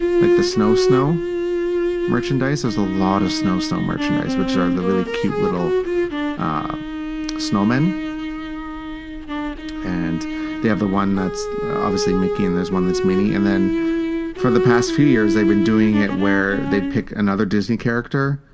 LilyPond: \new Staff \with { instrumentName = "viola" } { \time 4/4 \tempo 4 = 113 f'4 fis'4 f'2~ | f'4 dis'2~ dis'8 d'8 | c'4 ais8 ais'8 gis'8 fis'8 f'8 d'8 | dis'1~ |
dis'4. d'8 dis'2~ | dis'4 gis'2. | fis'4 e'2 fis'4 | e'2 d'16 cis'16 d'8 cis'4 | }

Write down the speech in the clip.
like the snow snow merchandise. There's a lot of snow snow merchandise, which are the really cute little uh, snowmen. and they have the one that's obviously Mickey, and there's one that's Minnie, and then for the past few years they've been doing it where they'd pick another Disney character